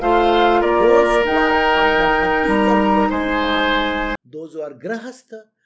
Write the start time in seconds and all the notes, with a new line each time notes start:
0.00 A3 F4 C5 F5
0.60 A#3 A#4 D5
1.22 D#4 G5
2.47 G3 A#5
3.10 G#3 C5 G#5